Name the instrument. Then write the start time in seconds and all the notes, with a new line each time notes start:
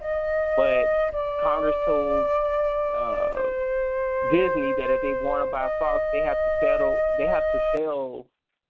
flute
0.00 D#5
1.12 D5
3.34 C5
5.56 D#5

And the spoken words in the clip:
but Congress told uh, Disney that if they want to buy Fox, they have to settle. They have to sell